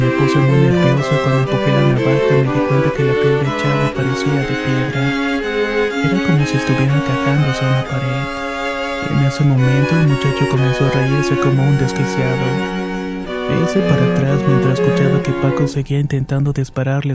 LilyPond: <<
  \new Staff \with { instrumentName = "violin" } { \time 4/4 \tempo 4 = 122 c''4. d''8 e''4 d''4 | c''4 b'4 a'4 e''4 | fis''2 f''4 fis''4 | f''8 fis''8 gis''4 fis''2 |
f''2.~ f''8 fis''8 | gis''8 ais''4 gis''4. fis''4~ | fis''2. d''4~ | d''4 cis''2~ cis''8 b'8 | }
  \new Staff \with { instrumentName = "violin" } { \time 4/4 g'4 a'8 b'8 c''4 b'4 | a'4 d'8 e'8 fis'4 b'4 | fis'4 gis'2.~ | gis'2 cis''4 dis''4 |
cis''2.~ cis''8 b'8~ | b'8 cis''8 ais'8 dis''4 cis''4 ais'8~ | ais'2. fis'4 | gis'4 fis'4 gis'8 fis'8 f'4 | }
  \new Staff \with { instrumentName = "viola" } { \time 4/4 e'4 f'4 g'4. f'8 | e'8 fis'8 g'4 d'2 | cis'4 dis'4 cis'4 gis4 | cis'4 dis'4 cis'4 gis'4~ |
gis'2.~ gis'8 fis'8~ | fis'2~ fis'8 f'4 cis'8~ | cis'2. b4~ | b4 ais4 gis4 cis'4 | }
  \new Staff \with { instrumentName = "cello" } { \time 4/4 c'4 f4 c4 g4 | a4 b8 cis'8 d'4 gis4 | ais4 c'4 cis'4 c'4 | cis'4 c'4 ais4 c'4 |
cis'2.~ cis'8 d'8~ | d'8 cis'4 b4 cis'4 fis8~ | fis2. b4 | f4 fis4 f4 cis4 | }
>>